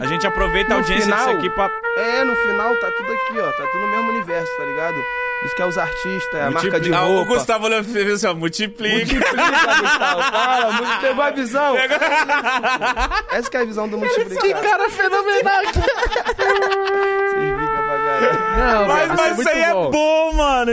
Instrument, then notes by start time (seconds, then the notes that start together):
trumpet
0.03 A4
1.82 A#4
3.02 C5
3.34 D5
3.63 C5
4.28 B4
7.44 A#4
16.38 G4
17.57 A4
18.78 G4
19.10 F4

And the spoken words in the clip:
A gente aproveita a No audiência final- disso aqui pra... É, no final tá tudo aqui, ó. Tá tudo no mesmo universo, tá ligado? Por isso que é os artistas, é a multipli- marca de Ah, roupa. O Gustavo olhou você assim, ó, multiplica. Multiplica, Gustavo. Multi- pegou a visão. Essa que é a visão do Que multiplicar. cara fenomenal. Vocês brincam pra caralho. Não, Mas, velho, mas isso isso é aí é bom. mano.